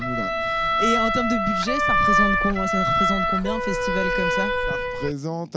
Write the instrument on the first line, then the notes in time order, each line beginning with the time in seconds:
oboe
0.00 E5
1.66 D5
2.54 E5
3.44 B4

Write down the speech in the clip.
moulin. Et en termes de budget, ça représente, combien, ça représente combien un festival comme ça? Ça représente